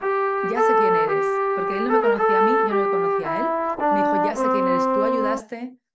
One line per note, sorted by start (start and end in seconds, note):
0.01 0.55 G4
0.55 1.08 A4
1.08 1.89 G4
1.89 2.02 A4
2.03 2.16 A#4
2.18 2.70 A4
2.70 3.24 G4
3.24 3.78 E4
3.80 4.34 D4
4.34 5.41 C4